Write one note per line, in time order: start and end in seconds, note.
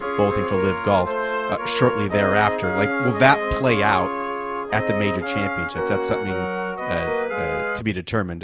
0.00 0.25 C#4
0.00 2.08 F4
0.00 0.51 G#4
0.00 1.05 C#5
0.29 0.52 C4
0.52 1.04 A#3
0.52 1.05 A#4
1.04 1.56 A3
1.04 1.56 C5
1.04 1.57 C5
1.56 2.09 A#3
1.56 2.09 A#4
1.56 2.08 C#5
2.09 2.62 C4
2.09 2.87 D#4
2.09 5.74 G#4
2.09 2.61 D#5
2.61 3.12 C#4
2.61 3.13 F5
2.87 3.39 C#4
3.12 3.62 G#3
3.12 3.65 D#5
3.39 3.65 C4
3.62 4.67 C#3
3.62 4.68 F4
3.62 4.68 C#5
4.68 5.21 C4
4.68 5.21 D#4
4.68 5.20 D#5
5.21 5.74 C#4
5.21 6.27 C#4
5.21 5.73 F5
5.73 6.27 A#3
5.73 6.25 F#4
5.73 6.76 F#5
6.25 6.78 F#3
6.25 7.28 F#4
6.25 6.77 A#4
6.76 7.04 B3
6.76 7.81 B4
6.76 7.28 D#5
7.05 7.31 A#3
7.28 7.81 G#3
7.28 7.81 G#4
7.28 7.81 F5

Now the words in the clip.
bolting for LIV Golf uh, shortly thereafter. Like, will that play out at the major championships? That's something uh, uh, to be determined.